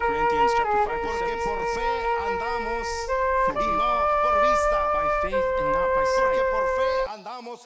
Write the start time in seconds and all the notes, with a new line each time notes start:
0.00 A#4
0.64 G#4
0.87 A#4
3.08 C5
3.54 D5
5.31 C5